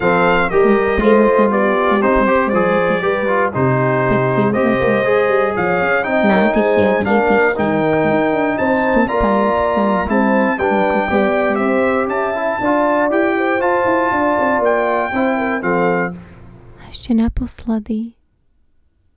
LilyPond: <<
  \new Staff \with { instrumentName = "trumpet" } { \time 4/4 \tempo 4 = 119 f''4 dis''2 d''4 | c''4 d''2 c''4~ | c''4 dis''2 f''4 | g''4 gis''4 f''4 g''4~ |
g''4 a''4 ais''2 | a''4 g''2 e''4 | a''2 g''4 a''4~ | a''4 g''2 f''4 | }
  \new Staff \with { instrumentName = "horn" } { \time 4/4 a'4 ais'4 c''4 g'4~ | g'8 c''4. b'4 g'4~ | g'4 c''2 cis''4 | dis''8 cis''8 c''4 ais'2~ |
ais'4 c''4 d''2 | c''4 b'4 d''4 c''4 | e''4 d''4. c''4. | d''2 c''8 ais'8 a'4 | }
  \new Staff \with { instrumentName = "trombone" } { \time 4/4 c'4 g'4 f'2 | dis'8 g'8 gis'4 g'8 f'8 dis'4~ | dis'4 g'4 gis'2 | dis'2 d'4 dis'4~ |
dis'2 f'2 | e'4 d'4 g'2~ | g'8 e'8 f'4 g'4 f'4~ | f'2 e'4 c'4 | }
  \new Staff \with { instrumentName = "tuba" } { \time 4/4 f4 g4 a4 b4 | c'4 f4 g4 c4~ | c4 c'8 ais8 gis8 g8 f8 cis'8 | c'8 ais8 gis4 ais4 dis4 |
dis'8 d'8 c'4 ais2 | c'4 g4 b4 c'4 | cis'4 d'4 e'4 f'8 e'8 | d'8 c'8 ais4 c'4 f4 | }
>>